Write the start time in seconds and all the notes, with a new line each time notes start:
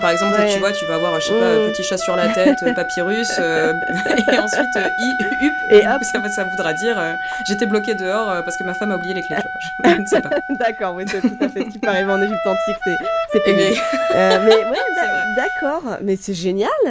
0.00 E5
0.50 D5
1.98 E5
2.48 F#5
11.82 G5
12.06 F#5
12.29 E5
12.80 F#5
13.02 E5
13.28 D5
13.75 E5
14.76 F#5